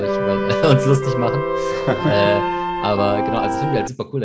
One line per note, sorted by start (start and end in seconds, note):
0.00 1.00 G3
0.00 1.96 G4
0.00 0.98 B4
0.00 0.97 D5
1.00 1.97 E3
1.00 3.40 C5
1.00 1.96 C5
1.96 2.92 F3
1.96 2.93 F4
1.96 2.93 A5
2.92 3.88 C3
2.92 3.88 E4
2.92 3.88 G5
3.40 3.88 A#4